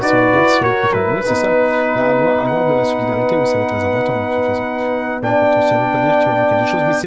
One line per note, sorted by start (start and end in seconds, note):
0.00 0.32 D#4
0.00 0.92 F#4
0.00 0.61 B4
0.00 0.63 D5
0.33 0.63 E4
0.61 0.90 F#4
0.61 1.19 A#4
0.61 0.92 C#5
0.90 1.21 F#3
0.90 1.24 E4
0.90 2.45 B4
1.19 5.22 D#4
1.19 5.17 B4
1.28 7.04 B3
2.46 5.22 F#5
5.22 7.04 D4
5.22 7.04 D5
5.22 7.04 G5